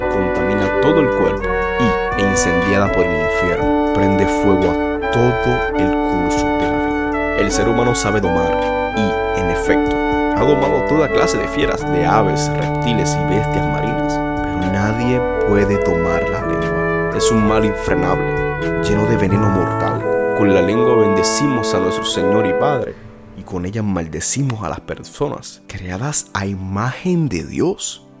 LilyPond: <<
  \new Staff \with { instrumentName = "trumpet" } { \time 4/4 \tempo 4 = 84 b'2 cis''4 d''4 | e''4 fis''2 g''4 | fis''2 e''8 fis''4 g''8~ | g''4. fis''4 e''4.~ |
e''8 fis''2.~ fis''8~ | fis''2 e''4 d''4 | cis''8 b'2~ b'8 a'4 | b'4 cis''2 b'4 | }
  \new Staff \with { instrumentName = "horn" } { \time 4/4 fis'4 b'4 ais'4 b'4 | a'1~ | a'2.~ a'8 b'8~ | b'8 a'2 b'4 a'8~ |
a'1~ | a'4 b'2 gis'4 | a'2 gis'4 e'4~ | e'1 | }
  \new Staff \with { instrumentName = "trombone" } { \time 4/4 d'2 fis'2 | e'4 d'2 e'4 | d'2~ d'8 cis'4 d'8~ | d'8 e'4 d'2 cis'8~ |
cis'8 d'2.~ d'8~ | d'2 e'2~ | e'4 fis'4 e'8 d'8 cis'4 | b4 a2 b4 | }
  \new Staff \with { instrumentName = "tuba" } { \time 4/4 b4 g4 fis4 b4 | cis'4 d'2 cis'4 | d'2~ d'8 cis'4 b8~ | b8 cis'4 d'4 g4 a8~ |
a8 d2. d'8~ | d'8 cis'8 b8 a8 gis4 e4 | a4 d4 e4 a,4 | gis4 a2 gis4 | }
>>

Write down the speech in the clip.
Contamina todo el cuerpo y, incendiada por el infierno, prende fuego a todo el curso de la vida. El ser humano sabe domar y, en efecto, ha domado toda clase de fieras, de aves, reptiles y bestias marinas, pero nadie puede domar la lengua. Es un mal infrenable, lleno de veneno mortal. Con la lengua bendecimos a nuestro Señor y Padre, y con ella maldecimos a las personas creadas a imagen de Dios.